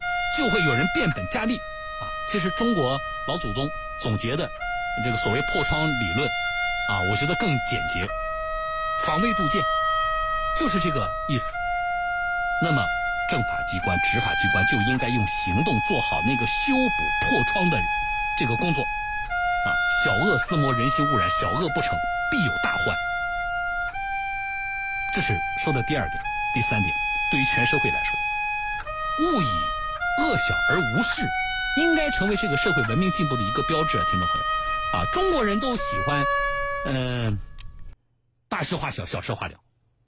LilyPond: \new Staff \with { instrumentName = "oboe" } { \time 4/4 \tempo 4 = 52 f''4 dis''2. | f''2. dis''4~ | dis''2 f''2 | g''4 gis''2.~ |
gis''8. f''4 dis''4 f''4~ f''16~ | f''8. g''2 gis''4~ gis''16~ | gis''4 dis''4 f''4 fis''4 | f''8 dis''2~ dis''8 cis''4 | }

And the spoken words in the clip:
就会有人变本加厉啊！其实中国老祖宗总结的这个所谓破窗理论啊，我觉得更简洁，防微杜渐，就是这个意思。那么政法机关、执法机关就应该用行动做好那个修补破窗的这个工作啊！小恶思魔，人心污染，小恶不成，必有大患。这是说的第二点，第三点，对于全社会来说。勿以恶小而无事，应该成为这个社会文明进步的一个标志啊！听众朋友，啊，中国人都喜欢，嗯，大事化小，小事化了，